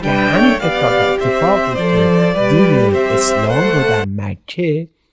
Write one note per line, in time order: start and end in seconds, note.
0.00 0.29 G3
0.00 0.60 D4
0.00 0.31 B4
0.00 0.59 G5
0.31 0.60 A3
0.31 0.60 C#5
0.59 1.18 B3
0.59 1.75 G4
0.59 1.18 D5
0.59 1.17 F5
1.18 1.77 C4
1.18 2.34 C5
1.18 1.74 E5
1.74 2.34 F3
1.74 2.34 A4
1.74 2.90 D5
2.34 2.91 G3
2.34 3.47 G4
2.34 2.91 B4
2.91 3.47 C4
2.91 4.04 C5
2.91 3.49 E5
3.47 4.04 A3
3.47 4.04 A4
3.47 4.04 F#5